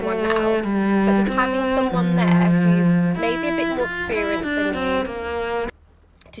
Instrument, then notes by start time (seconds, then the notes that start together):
cello
0.00 A3
0.63 G3
1.28 C4
1.91 F3
3.15 E4
3.79 F4
4.14 E4
4.44 D4
4.74 C4
5.05 A#3